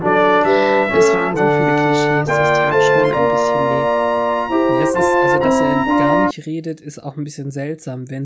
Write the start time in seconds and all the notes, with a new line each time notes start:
0.00 F#3 D4 A4 D5
0.43 G3 B4 E5
0.88 A3 C#4 A4
1.34 D3 D4 F#5
2.27 A#3 F4 D5 G5
2.71 A3 C5 A5
3.04 C6
3.12 A#3 D5 A#5
4.49 E4 G4 C5
4.94 F4 A5
5.40 C4 E4 A#5
5.86 D4 F4 D5